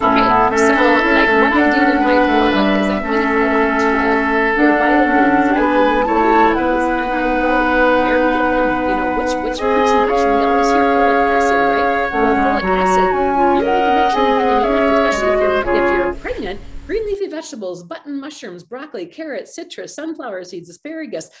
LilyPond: <<
  \new Staff \with { instrumentName = "flute" } { \time 4/4 \tempo 4 = 119 a'4 e''2 fis''4~ | fis''4 e''2.~ | e''4 fis''2 gis''4 | a''4 fis''2.~ |
fis''2. gis''4 | f''1 | fis''4 ais''4 gis''4 fis''4 | gis''8 fis''8 e''4 dis''4 cis''4 | }
  \new Staff \with { instrumentName = "oboe" } { \time 4/4 e'4 a'2. | b'2 a'2~ | a'2. b'4 | cis''4 b'2.~ |
b'2. dis''4 | cis''1~ | cis''2. dis''4~ | dis''4 cis''4. c''8 gis'4 | }
  \new Staff \with { instrumentName = "clarinet" } { \time 4/4 cis'8 b8 cis'8 d'8 e'8 cis'8 d'4~ | d'2 cis'2~ | cis'4 d'2. | e'2 dis'2~ |
dis'2. gis'4~ | gis'1 | cis'4 fis'4. f'8 ais'4 | gis'2 fis'4 f'4 | }
  \new Staff \with { instrumentName = "bassoon" } { \time 4/4 a,4 a8 b8 cis'8 a8 d'8 cis'8 | b8 a8 g4 a2~ | a4 d'4 cis'4 b4 | a4 b2.~ |
b2. c'4 | cis'1 | a8 gis8 fis4 cis'2 | c'4 cis'4 gis4 cis4 | }
>>